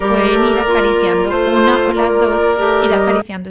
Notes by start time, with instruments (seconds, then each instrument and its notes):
0.00 bassoon G3, clarinet G4, oboe A#4, flute D5
0.33 bassoon A3
0.65 bassoon A#3, clarinet F4
1.28 bassoon A3, flute C5, oboe C5
1.94 bassoon A#3, oboe A#4, flute D5
2.57 bassoon A3, clarinet G4
2.89 bassoon G3, flute D#5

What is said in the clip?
pueden ir acariciando una o las dos, ir acariciando